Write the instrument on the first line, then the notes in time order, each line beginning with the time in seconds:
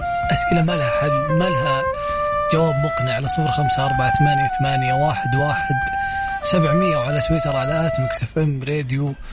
flute
0.00 F5
0.68 D5
1.28 C5
1.92 D5
2.56 E5
3.23 F#5
3.85 G5
4.49 F#5
5.14 G5
6.41 D5
7.06 E5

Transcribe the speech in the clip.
أسئلة ما لها حل ما لها جواب مقنع. على صفر خمسة أربعة ثمانية, ثمانية واحد, واحد سبعمية وعلى تويتر على at Mix FM Radio